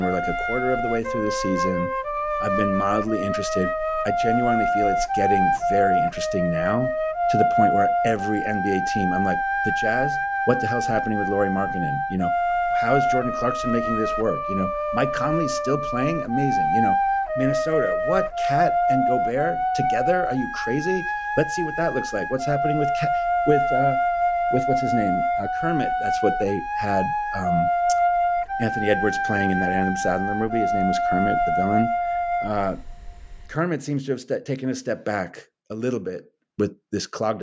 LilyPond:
\new Staff \with { instrumentName = "flute" } { \time 4/4 \tempo 4 = 59 f''4 c''4 d''4 dis''4 | f''4 g''8 f''8 dis''4 f''4 | g''1 | f''4 dis''4 d''2 |
g''4 dis''4 f''4 fis''4 | gis''2 f''2~ | f''4 fis''4 gis''4 f''4 | g''2 f''2 | }